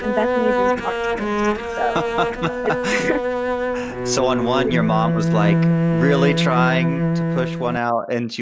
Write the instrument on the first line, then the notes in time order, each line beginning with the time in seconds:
cello
0.00 B3
0.79 A#3
1.19 G#3
1.55 A#3
2.34 B3
3.91 B2
4.69 E3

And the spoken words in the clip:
and Bethany's is March 1st. So, so on one, your mom was like really trying to push one out, and she